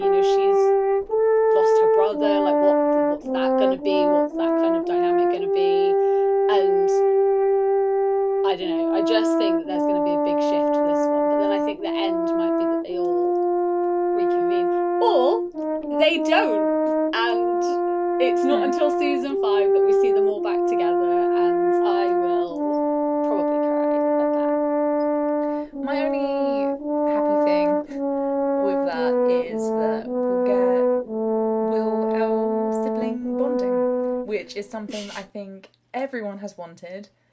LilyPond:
\new Staff \with { instrumentName = "horn" } { \time 4/4 \tempo 4 = 56 g'4 a'4 d'4 c'8 d'8 | e'8 f'8 g'2. | e'4 d'2 e'4 | f'2~ f'8 dis'16 d'16 dis'4 |
f'2 g'4 f'4~ | f'4 d'2. | cis'4 d'4 cis'4 b8 a8 | b4 a2 b4 | }